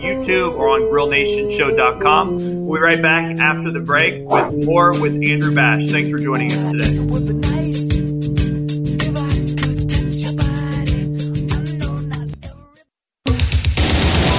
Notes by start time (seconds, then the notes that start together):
0.02 C4
0.28 B3
0.59 A3
1.13 G#3
1.65 A3
1.98 G3
2.24 F3
2.80 E3
3.91 C#3
4.49 D3